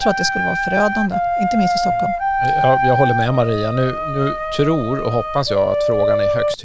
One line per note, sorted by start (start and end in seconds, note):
0.00 1.09 G5
1.10 2.19 F5
2.19 3.26 G5
3.26 5.44 D#5
5.46 6.54 D5